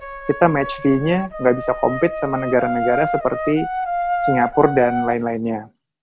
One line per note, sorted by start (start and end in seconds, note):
0.00 1.29 C#5
1.30 2.56 D#5
2.56 3.20 F5
3.20 3.52 D#5
3.55 3.85 F#5
3.85 4.50 F5
4.51 5.13 F#5